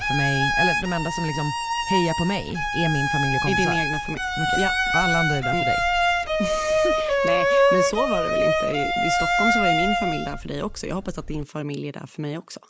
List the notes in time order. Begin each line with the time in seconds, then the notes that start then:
0.00 G#5
0.84 A#5
2.54 G#5
4.16 F#5
5.42 F5
6.26 D#5
7.08 C#5
7.94 D#5
8.73 F5